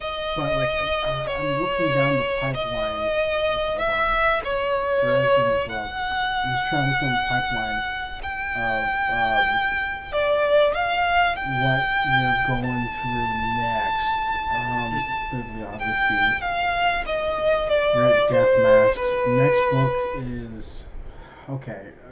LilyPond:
\new Staff \with { instrumentName = "violin" } { \time 4/4 \tempo 4 = 95 dis''2 cis''2 | dis''2 e''4 cis''4~ | cis''4 fis''2.~ | fis''4 g''2. |
d''4 f''4 g''2 | a''1~ | a''4 g''4 f''4 dis''4 | d''4 c''4 b'2 | }